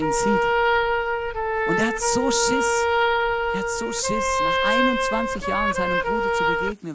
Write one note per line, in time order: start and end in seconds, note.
0.00 1.34 A#4
1.34 2.00 A4
2.00 4.02 A#4
4.02 5.37 C5
5.41 5.74 C#5
5.74 6.03 C5
6.03 6.71 A#4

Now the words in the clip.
ihn sieht. Und er hat so Schiss, er hat so Schiss, nach 21 Jahren seinem Bruder zu begegnen,